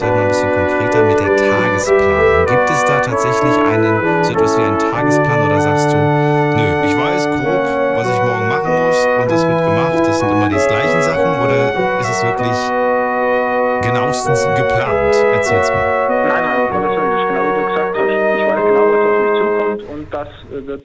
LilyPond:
<<
  \new Staff \with { instrumentName = "trumpet" } { \time 4/4 \tempo 4 = 97 b'2 d''4 e''4 | d''4 cis''4 b'4 a'4 | d''4 fis''2.~ | fis''2 dis''4 gis''4~ |
gis''4 e''4 fis''4. e''8 | dis''2. fis''4 | e''2 dis''4 cis''4~ | cis''4 dis''4 c''2 | }
  \new Staff \with { instrumentName = "horn" } { \time 4/4 fis'2 b'2~ | b'4 a'4. gis'8 e'4 | fis'8 a'2.~ a'8 | cis''4 b'8 ais'8 b'2~ |
b'4 cis''2 b'8 ais'8 | b'2. cis''4 | b'4 cis''4. b'8 ais'4~ | ais'2 gis'2 | }
  \new Staff \with { instrumentName = "trombone" } { \time 4/4 d'2. g'4 | fis'4 e'4. d'8 cis'4 | d'1 | cis'4 fis'2 e'4~ |
e'8 fis'8 gis'4 cis'4 fis'4~ | fis'1 | gis'4 fis'2.~ | fis'4 dis'2. | }
  \new Staff \with { instrumentName = "tuba" } { \time 4/4 b4. a8 g8 fis8 g8 a8 | b4 cis'8 d'8 e'8 e8 a4 | d2. d'4 | ais4 fis4 b4 e4 |
e'8 dis'8 cis'8 b8 ais8 gis8 fis4 | b2. ais4 | gis4 ais4 b4 fis4~ | fis4 g4 gis2 | }
>>